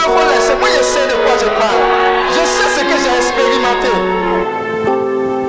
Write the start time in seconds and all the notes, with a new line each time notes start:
0.00 A#3 F#4 C#5 F#5
0.30 E5
0.57 B3 B4 D#5
1.14 A#3 G#4
1.39 G#3 E5
1.68 A#3 F#4 C#5 F#5
2.20 B3 D#5 G#5
2.75 C#4 F4 C#5
3.07 B3
3.32 A#3 F#4 A#5
3.63 G#3
3.92 F#3
4.18 F4